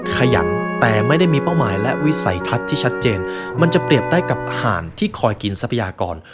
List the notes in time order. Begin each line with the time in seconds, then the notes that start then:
0.00 F3 G#3 G#4 C#5
1.19 C#4 B4
2.38 F#3 F#4 A#4
3.53 B2 D4 B4